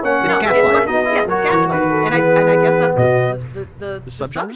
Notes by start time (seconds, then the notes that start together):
0.00 A#3 C#4 C#5 F#5
0.21 F#3 A#4
0.44 G#3 B3 G#4 E5
0.66 A#3 C#4
0.86 B3 D#4 F#4 D#5
1.05 E4 G#4
1.25 F#3 F#4 A#4 C#5
1.50 E3
1.69 D#3 B4
1.90 A4
2.09 E3 B3 G#4
2.95 B2 F#4 D#5